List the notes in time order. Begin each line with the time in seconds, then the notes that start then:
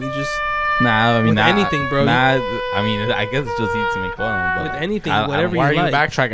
0.00 D5
1.34 C#5
2.05 B4
3.45 A#4
4.17 F#4